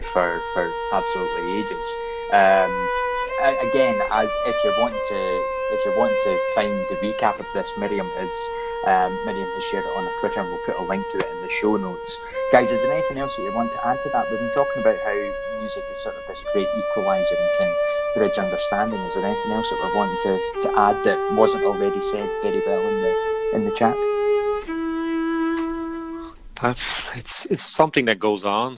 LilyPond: \new Staff \with { instrumentName = "violin" } { \time 4/4 \tempo 4 = 73 ais'2. b'4 | c''4 d''4 c''2~ | c''4 ais'2.~ | ais'2. c''4 |
cis''1 | d''2. ais'4~ | ais'4 g'2 a'4~ | a'4 gis'4 e'2 | }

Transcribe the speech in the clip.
for for absolutely ages. Um, again, as if you're wanting to, if you're wanting to find the recap of this, Miriam has um, Miriam has shared it on her Twitter, and we'll put a link to it in the show notes. Guys, is there anything else that you want to add to that? We've been talking about how music is sort of this great equalizer and can bridge understanding. Is there anything else that we're wanting to, to add that wasn't already said very well in the in the chat? It's it's something that goes on.